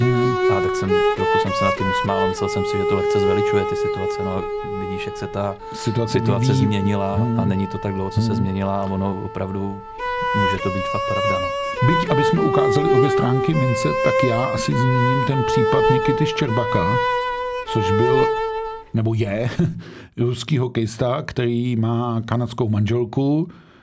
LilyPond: \new Staff \with { instrumentName = "violin" } { \time 4/4 \tempo 4 = 102 fis'4. gis'8 a'8 cis''8 b'8 a'8 | gis'1~ | gis'4. a'2~ a'8~ | a'1~ |
a'4 b'4 cis''2 | b'8 a'8 g'2 c''4~ | c''4 b'4 a'2 | b'2 a'2 | }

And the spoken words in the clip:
Hmm. A tak jsem trochu jsem se nad tím usmál a myslel jsem si, že to lehce zveličuje ty situace. No vidíš, jak se ta situace, situace změnila hmm. a není to tak dlouho, co hmm. se změnila a ono opravdu může to být fakt pravda. No. Byť, aby jsme ukázali obě stránky mince, tak já asi zmíním ten případ Nikity Ščerbaka, což byl nebo je ruský hokejista, který má kanadskou manželku.